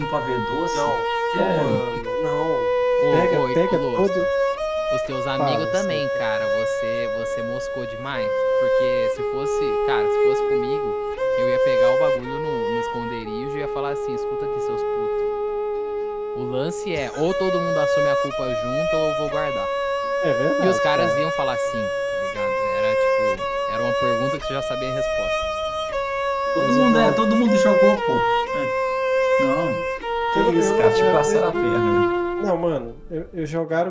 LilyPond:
\new Staff \with { instrumentName = "violin" } { \time 4/4 \tempo 4 = 59 ais'2 b'2 | cis''8 dis''8 cis''2. | c''4 gis'2 c''4 | ais'4 gis'2.~ |
gis'4 cis''4 dis''4 cis''4~ | cis''2 c''4 cis''4 | dis''4. cis''4. c''8 ais'8 | c''4. ais'8 a'4 f'4 | }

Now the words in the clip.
não pode ver doce. Não, é... mano, não. Ô, pega, ô, pega todo. Os teus amigos também, sim. cara. Você você moscou demais. Porque se fosse. Cara, se fosse comigo, eu ia pegar o bagulho no, no esconderijo e ia falar assim: escuta aqui, seus putos. O lance é, ou todo mundo assume a culpa junto, ou eu vou guardar. É verdade. E os caras cara. iam falar sim, tá ligado? Era tipo, era uma pergunta que você já sabia a resposta. Todo Mas mundo, é, todo mundo jogou, pô. É. Não. Que eu, isso, eu, cara? Te passaram a perna, velho. Não, mano, eu, eu jogaram